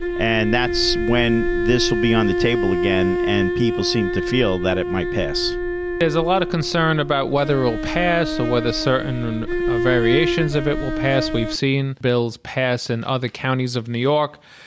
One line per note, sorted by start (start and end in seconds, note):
0.00 7.36 F4
7.36 9.46 D#4
9.46 10.51 F4
10.51 11.56 D#4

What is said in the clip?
And that's when this will be on the table again, and people seem to feel that it might pass. There's a lot of concern about whether it will pass or whether certain uh, variations of it will pass. We've seen bills pass in other counties of New York.